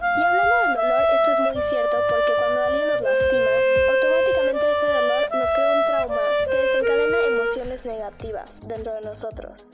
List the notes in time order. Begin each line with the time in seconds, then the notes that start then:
0.00 F5
0.76 E5
1.54 D5
3.02 C5
4.53 D5
5.29 E5
6.08 D5
6.46 C5
6.81 A#4